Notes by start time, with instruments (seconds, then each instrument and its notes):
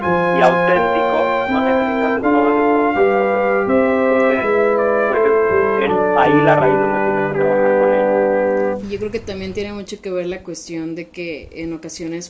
0.00 tuba F3, trombone F4, horn C5, trumpet G#5
0.74 tuba A#3, horn C#5, trumpet G5
1.47 tuba C4, trombone E4, horn C5
1.87 horn A#4
2.21 tuba D4, trombone F4, horn A4, trumpet F5
2.95 tuba G3, trombone G4, horn B4
3.64 tuba C4, horn C5, trumpet E5
4.36 tuba G#3, trombone E4, horn B4
4.77 trumpet D5
5.13 tuba A3, horn A4, trumpet C5
5.50 tuba G3
5.87 tuba F#3, trombone D4, trumpet D5
6.23 tuba D3
6.58 tuba G3, horn G4, trumpet B4
7.33 trombone B3, horn D4, trumpet G4